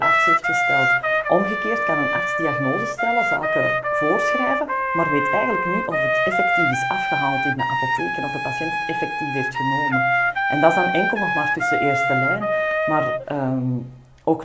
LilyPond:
\new Staff \with { instrumentName = "trumpet" } { \time 4/4 \tempo 4 = 145 e''4 f''4. dis''8 d''4~ | d''2.~ d''16 f''8.~ | f''16 dis''4 d''2 c''8.~ | c''2~ c''16 dis''4 f''8.~ |
f''16 g''2 ais''4 gis''8.~ | gis''2. ais''4 | f''4 g''2 gis''4 | f''2 dis''2 | }